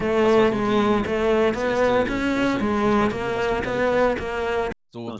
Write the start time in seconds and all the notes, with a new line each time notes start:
0.00 A3
0.52 G#3
1.06 A3
1.54 B3
2.08 C#4
2.59 G#3
3.10 A#3
3.64 B3
4.19 A#3